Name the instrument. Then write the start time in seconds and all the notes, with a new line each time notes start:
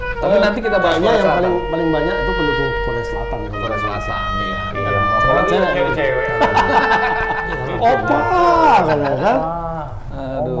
oboe
0.00 B4
0.15 A#4
0.62 F#4
1.01 B4
1.43 A#4
3.52 D#5
3.70 D5
3.91 D#5
4.74 D5
5.55 C5
5.77 A#4
5.96 A4
7.83 G4
8.02 F4
8.43 A#4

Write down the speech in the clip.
Eh, Tapi nanti kita bahas Korea yang Selatan. paling paling banyak itu pendukung Korea Selatan kalau Korea. Selatan iya. Iya, apalagi Cewek-cewek. cewek-cewek. Opa, kadang kan? Ah, Aduh.